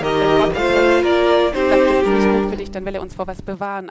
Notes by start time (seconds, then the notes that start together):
0.00 D#3 G4 A#4 D#5
0.54 A3 F4 C5 F5
1.02 A#3 A#4 D5
1.52 C4 D#4 G4 C5
2.03 G3 D4 A#4